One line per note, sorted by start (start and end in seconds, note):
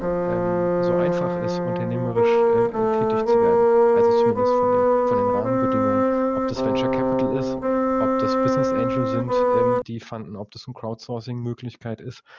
0.00 2.14 F3
2.14 2.69 A#3
2.72 3.25 A3
3.25 4.34 A#3
4.34 5.43 B3
5.43 6.52 C4
6.54 7.60 C3
7.60 9.24 C4
9.27 9.81 B3